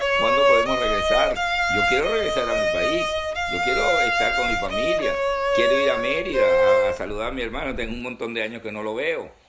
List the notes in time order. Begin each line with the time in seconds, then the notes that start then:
0.00 C#5
0.65 D#5
1.35 F5
2.02 D#5
3.34 F5
4.70 D#5
5.01 C#5
6.32 C5